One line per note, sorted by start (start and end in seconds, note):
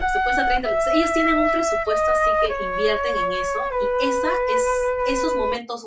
0.00 0.60 F#5
0.63 1.86 E5
1.86 2.47 D#5
2.48 3.71 C#5
3.71 5.56 B4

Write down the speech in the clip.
Pues te cuesta 30. Entonces, ellos tienen un presupuesto así que invierten en eso, y esa es, esos momentos